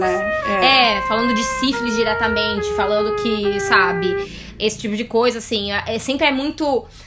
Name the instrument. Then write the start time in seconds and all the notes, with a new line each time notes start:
trumpet
0.00 D#5
0.42 C#5
0.83 C5
1.72 A#4
2.56 G#4
3.43 G4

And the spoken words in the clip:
né? É. é. falando de sífilis diretamente, falando que, sabe, esse tipo de coisa, assim, é, sempre é muito.